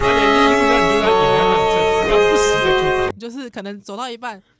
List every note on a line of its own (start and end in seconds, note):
0.00 1.00 C#4
0.00 1.02 G#4
0.00 0.50 D#5
0.00 1.03 E5
0.50 2.05 C#5
1.00 2.03 F#3
1.00 2.06 A4
1.00 3.10 D#5
2.05 3.09 G#3
2.05 2.59 G#4
2.05 3.10 C5
2.59 3.11 F#4